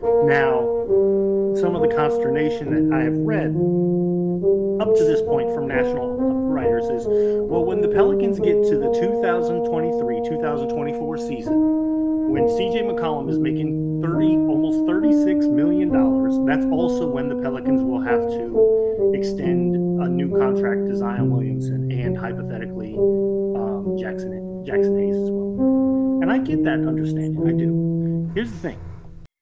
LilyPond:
\new Staff \with { instrumentName = "tuba" } { \time 4/4 \tempo 4 = 68 ais4 g4 ais4 dis4 | f4 g8 a8 ais8 b8 c'8 ais8 | gis8 ais16 gis16 g8 gis8 ais2~ | ais4 dis'4 ais4 dis4 |
dis'4 d'4 c'4 b4 | c'8 ais8 a8 g8 f4 g4 | c4 fis4 g4 fis4 | g4 c'4 dis4 e4 | }